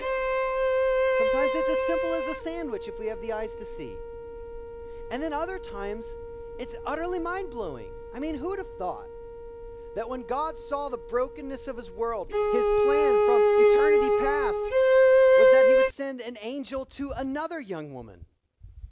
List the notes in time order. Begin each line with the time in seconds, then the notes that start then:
0.00 C5
2.39 A#4
12.31 G#4
14.71 C5